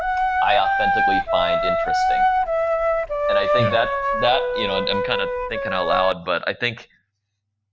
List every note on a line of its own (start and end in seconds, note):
0.00 0.61 F#5
0.63 1.23 G5
1.26 1.84 E5
1.84 2.45 F#5
2.45 3.06 E5
3.09 3.69 D5
3.69 4.29 C#5
4.29 5.51 B4
5.52 6.12 C#5